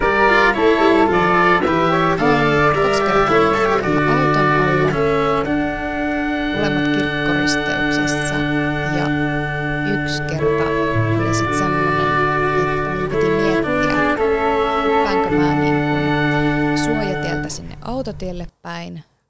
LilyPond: <<
  \new Staff \with { instrumentName = "oboe" } { \time 4/4 \tempo 4 = 110 d''4 cis''4 d''4 e''4 | f''4 e''2 d''4~ | d''4 e''4 fis''2~ | fis''1~ |
fis''2. cis''4~ | cis''8 d''2.~ d''8 | cis''4 d''4 e''2 | fis''1 | }
  \new Staff \with { instrumentName = "flute" } { \time 4/4 ais'4 a'2 b'8 cis''8 | d''2 cis''4 a'4~ | a'1~ | a'1~ |
a'1~ | a'1~ | a'4. gis'8 a'2~ | a'1 | }
  \new Staff \with { instrumentName = "cello" } { \time 4/4 g'8 f'8 e'4 f'4 g'4 | a'4 ais'8 g'8 e'8 a'16 g'16 fis'4~ | fis'4 cis'4 d'2~ | d'1~ |
d'2. e'4~ | e'4 fis'2. | e'4 d'4 cis'2 | d'1 | }
  \new Staff \with { instrumentName = "tuba" } { \time 4/4 g4 a8 g8 f4 e4 | d4 g4 a4 d4~ | d4 a4 d'2 | d1~ |
d2. a4 | a,4 d2. | a4 b4 a2 | d1 | }
>>